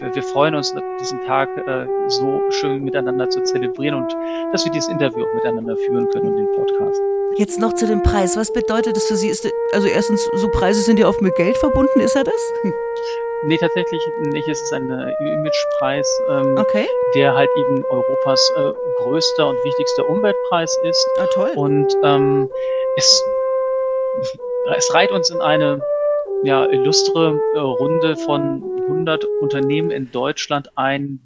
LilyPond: \new Staff \with { instrumentName = "horn" } { \time 4/4 \tempo 4 = 64 fis'2 g'4 fis'4 | e'4. a'8 g'2 | f'4 a'4 ais'2 | c''4 ais'2. |
dis''8 d''8 c''4 b'4 c''4 | b'2 c''4 g'4 | c''2 b'4 c''8 d''8 | g'4 a'8 b'8 e'8 fis'8 gis'4 | }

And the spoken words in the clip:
wir, wir freuen uns, diesen Tag äh, so schön miteinander zu zelebrieren und dass wir dieses Interview auch miteinander führen können und den Podcast. Jetzt noch zu dem Preis. Was bedeutet das für Sie? Ist, also erstens, so Preise sind ja oft mit Geld verbunden. Ist er das? Nee, tatsächlich nicht. Es ist ein äh, Imagepreis, ähm, okay. der halt eben Europas äh, größter und wichtigster Umweltpreis ist. Ah, toll. Und ähm, es, es reiht uns in eine ja, illustre äh, Runde von 100 Unternehmen in Deutschland ein,